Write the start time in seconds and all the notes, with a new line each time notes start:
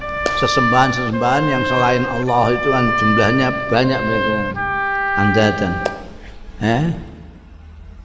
0.00 D5
1.12 C5
2.26 D5
3.80 C5
4.54 G4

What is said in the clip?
Sesembahan-sesembahan yang selain Allah itu kan jumlahnya banyak mereka andadan. Eh?